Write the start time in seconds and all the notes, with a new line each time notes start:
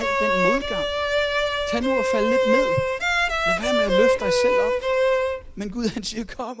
0.00 C#5
0.61 D5
1.82 C5
3.00 F5
3.29 E5
3.62 D5
3.88 C5
4.20 B4
4.81 C5